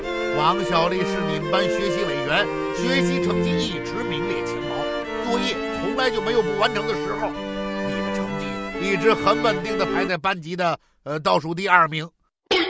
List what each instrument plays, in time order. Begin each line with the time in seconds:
0.00 cello A3, viola F4, violin C5 F5
0.46 cello A#3, violin A#4 D5
0.70 cello G#3
0.95 cello G3, viola G4, violin D#5
1.39 cello A3, viola F4, violin C5
1.86 cello A#3, violin D5
2.07 violin A#4
2.27 cello D#3, viola G4, violin C5
2.77 cello F3, viola F4
3.20 cello F2, violin A4
3.46 viola D#4
3.68 cello A#2, viola D4, violin F4 A#4
4.60 cello A#3, violin D5
5.04 cello A3, violin A#4 E5
5.26 cello G3
5.50 cello A3, viola C#4, violin A4
5.96 cello D3, viola D4, violin F#5
7.33 cello G3, violin B4 D5
8.27 violin E5
8.71 cello A3, viola C#4, violin A4
9.13 viola D4, violin F#5
9.21 cello D3
9.63 cello A3, viola C#4, violin E5
9.87 violin G4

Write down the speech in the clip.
王小丽是你们班学习委员，学习成绩一直名列前茅，作业从来就没有不完成的时候。你的成绩一直很稳定的排在班级的呃倒数第二名。